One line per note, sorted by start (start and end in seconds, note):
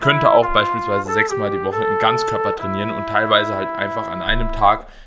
0.01 0.41 E4
0.41 1.06 F4
1.08 1.29 A4
1.29 1.72 G4
1.72 2.57 A4
2.58 4.81 E4